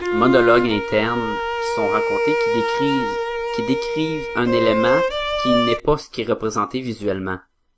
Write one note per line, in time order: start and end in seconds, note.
0.00 0.68 F4
0.68 4.43 A#4
4.45 5.10 C5
5.10 5.78 D5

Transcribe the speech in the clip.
monologues internes qui sont racontés qui décrivent qui décrivent un élément qui n'est pas ce qui est représenté visuellement.